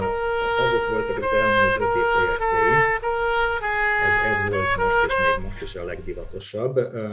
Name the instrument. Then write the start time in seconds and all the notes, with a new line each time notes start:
oboe
0.00 A#4
1.21 C5
1.79 A#4
2.39 A4
3.02 A#4
3.61 G#4
4.52 C#5
4.78 A#4
5.08 C5